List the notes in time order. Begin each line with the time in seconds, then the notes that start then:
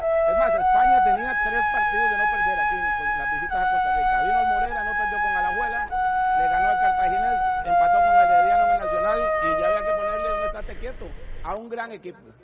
0.00 E5
0.57 F#5
1.16 G#5
3.49 F#5
4.69 G#5
5.89 F#5
7.64 F5
8.79 D#5